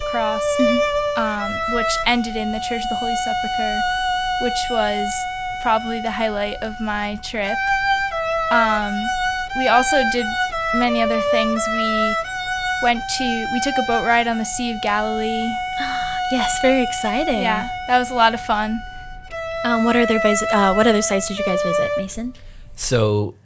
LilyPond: \new Staff \with { instrumentName = "violin" } { \time 4/4 \tempo 4 = 87 d''2 e''4 fis''4~ | fis''1~ | fis''2~ fis''8. g''4 e''16~ | e''8. fis''4 g''4 fis''8 e''8 d''16~ |
d''8. e''4 fis''4 g''4~ g''16~ | g''8. fis''2.~ fis''16~ | fis''1 | e''2. d''4 | }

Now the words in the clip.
Cross, um, which ended in the Church of the Holy Sepulchre, which was probably the highlight of my trip. Um, we also did many other things. We went to we took a boat ride on the Sea of Galilee. Yes, very exciting. Yeah, that was a lot of fun. Um, what other vis- uh, what other sites did you guys visit, Mason? So